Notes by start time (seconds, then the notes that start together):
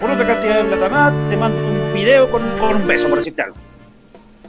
0.00 G3 D4 B4 E5
0.42 A3 C#4 A4
0.68 D5
0.90 D3 A3 F#4
2.34 G3 A#3 G4
2.56 A3 C4
2.80 A#3 D4 F4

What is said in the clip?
Por otra cantidad de plata más, te mando un video con, con un beso, por decirte algo.